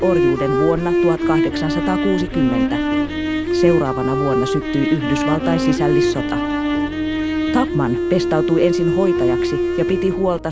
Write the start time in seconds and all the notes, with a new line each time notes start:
0.00 F4
0.36 G4
0.79 F4
1.19 E4
1.50 D4
2.32 C4
2.69 D4
3.09 D#4
3.45 F4
3.86 G4
4.61 D#4
5.00 D4
5.38 C4
5.76 F4
6.16 D4
6.91 D#4
7.67 F4